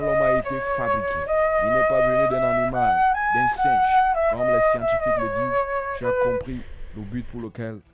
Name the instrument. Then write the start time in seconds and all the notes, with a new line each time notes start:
flute
0.00 D#5
0.44 C#5
1.26 D#5
2.29 E5
2.73 F#5
3.13 G#5
3.56 F#5
4.14 E5
4.36 D#5
4.80 E5
4.99 D#5
5.17 C#5
6.02 B4